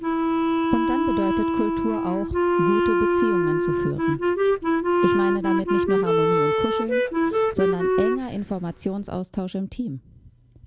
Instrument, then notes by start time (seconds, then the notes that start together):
clarinet
0.00 E4
2.31 F4
3.95 E4
4.18 F4
4.36 G4
4.62 E4
4.82 F4
5.40 E4
5.65 F4
5.86 G4
6.04 A4
6.88 B4
7.11 E4
7.31 A4
7.56 G4
7.75 F#4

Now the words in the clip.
Und dann bedeutet Kultur auch, gute Beziehungen zu führen. Ich meine damit nicht nur Harmonie und Kuscheln, sondern enger Informationsaustausch im Team.